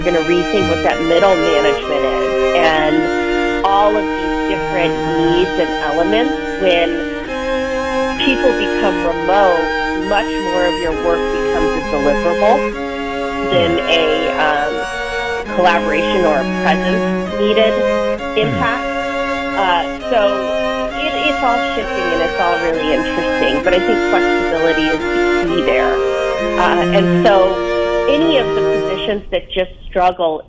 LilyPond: <<
  \new Staff \with { instrumentName = "violin" } { \time 4/4 \tempo 4 = 66 g''4 f''4 dis''4 f''4 | g''1 | gis''2 g''4 ais''4 | gis''2 f''2 |
fis''4 gis''2 dis''4 | f''2 dis''4 f''4 | g''4 gis''4 f''4 g''8 f''8 | dis''2 d''4 dis''4 | }
  \new Staff \with { instrumentName = "violin" } { \time 4/4 dis''4 d''4 c''4 ais'4~ | ais'1 | c''4 ais'2. | gis'4 c''4 cis''2~ |
cis''4 c''4 cis''4 c''4 | cis''2 dis''4 cis''4~ | cis''4 c''4 ais'2 | c''2 ais'2 | }
  \new Staff \with { instrumentName = "viola" } { \time 4/4 ais'4. gis'8 g'4 f'4 | dis'1~ | dis'4 f'4 dis'2~ | dis'4 gis'2. |
ais'4 dis'2 gis'4~ | gis'1 | ais'4 dis'4 f'4 dis'8 f'8 | g'4 f'2 g'4 | }
  \new Staff \with { instrumentName = "cello" } { \time 4/4 dis'4 ais4 c'4 d'4 | dis'4 dis4 dis'4 d'4 | c'4 d'4 dis'2 | c'4 gis4 cis'4 c'4 |
ais4 gis4 fis4 gis4 | cis'2 c'4 cis'4 | c'8 ais8 c'4 d'4 dis'8 d'8 | c'8 ais8 gis8 f8 ais4 dis4 | }
>>